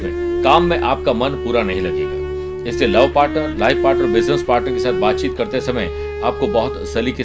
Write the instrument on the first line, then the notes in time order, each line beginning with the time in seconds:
viola
0.00 F4
0.91 F#4
2.68 F4
3.13 D#4
3.55 F4
4.45 F#4
5.39 G#4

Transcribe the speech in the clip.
में, काम में आपका मन पूरा नहीं लगेगा। इसलिए love partner, life partner, business partner के साथ बातचीत करते समय आपको बहुत सलीके